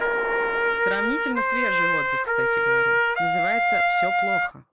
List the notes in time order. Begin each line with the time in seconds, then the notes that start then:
0.00 A#4
1.35 C5
2.26 A#4
3.15 F5